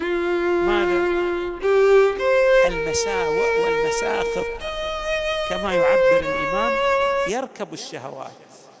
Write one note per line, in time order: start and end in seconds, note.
0.00 1.60 F4
1.62 2.16 G4
2.18 2.69 C5
2.69 4.58 A#4
4.60 5.68 D#5
5.70 6.22 C5
6.22 7.30 C#5